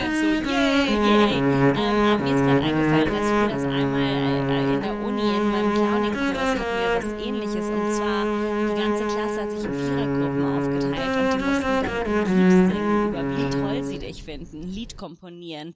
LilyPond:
\new Staff \with { instrumentName = "cello" } { \time 4/4 \tempo 4 = 137 dis'4 cis'4 gis4 cis4 | gis4 cis4 dis4 gis4 | cis2. gis4~ | gis2 cis'8 c'8 ais4 |
gis1~ | gis2 cis2~ | cis4 c'4 cis'8 c'8 ais8 gis8 | fis4 gis4 cis2 | }